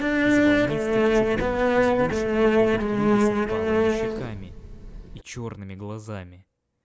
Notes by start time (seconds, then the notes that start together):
0.00 D4
0.68 A3
1.40 B3
2.10 A3
2.78 G#3
3.47 A3